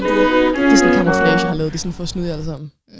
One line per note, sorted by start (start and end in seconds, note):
0.00 0.55 B3
0.00 0.54 D#4
0.00 0.27 G#4
0.00 0.51 B4
0.28 0.54 F#4
0.53 0.79 C#4
0.53 1.05 C#4
0.53 1.04 F4
0.53 1.04 G#4
0.79 1.04 B3
1.04 1.56 F#3
1.04 1.58 A#3
1.04 1.54 C#4
1.04 1.56 F#4